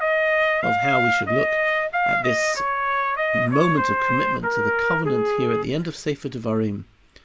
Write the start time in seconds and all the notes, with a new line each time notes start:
0.00 D#5
0.62 F5
1.26 D#5
1.92 F5
2.23 D#5
2.55 C#5
3.16 D#5
3.51 C#5
3.77 C5
4.43 A#4
5.05 G#4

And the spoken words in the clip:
of how we should look at this moment of commitment to the covenant here at the end of Sefer Devarim.